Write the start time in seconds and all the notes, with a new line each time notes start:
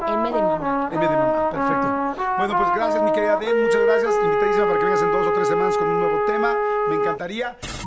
0.00 E4
0.32 D#4
0.60 C#4
0.94 D#4
1.54 C#4
2.17 F#4
2.51 F4
2.79 D#4
3.45 A#4
4.05 G#4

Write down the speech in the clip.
M de mamá. M de mamá, perfecto. Bueno, pues gracias, mi querida Den, muchas gracias. Invitadísima para que vengas en dos o tres semanas con un nuevo tema. Me encantaría.